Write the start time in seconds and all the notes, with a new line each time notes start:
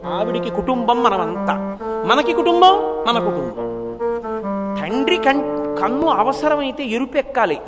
0.02 F3
0.90 A#3
1.11 A3
1.32 G3
1.79 A3
2.21 A#3
2.64 D#3
3.11 F3
3.53 A#2
3.98 A#3
4.22 A3
4.41 G3
4.87 A3
5.29 D3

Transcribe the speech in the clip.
ఆవిడికి కుటుంబం మనమంతా. మనకి కుటుంబం మన కుటుంబం. తండ్రి కన్ కన్ను అవసరమైతే ఎరుపెక్కాలి.